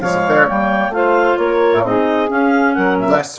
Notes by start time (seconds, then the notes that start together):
0.00 F3 G#3 C#5 F5
0.47 G3 A#3 G5
0.89 A3 F4 C5 F5
1.37 A#3 A#4 C#5
1.83 C4 D#4 G#4 D#5
2.27 C#4 F5
2.73 F#3 A#4 F#5
2.99 E5